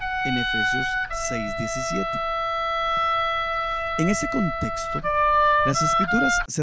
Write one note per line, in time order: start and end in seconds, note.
0.00 1.07 F#5
1.09 5.02 E5
5.02 5.74 D5
5.74 6.07 E5
6.07 6.43 F5